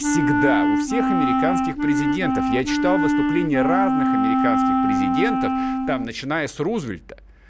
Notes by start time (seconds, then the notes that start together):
0.00 D4
0.87 C4
1.75 D4
2.18 C4
2.64 D4
3.49 C4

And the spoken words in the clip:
всегда, у всех американских президентов, я читал выступления разных американских президентов, там, начиная с Рузвельта,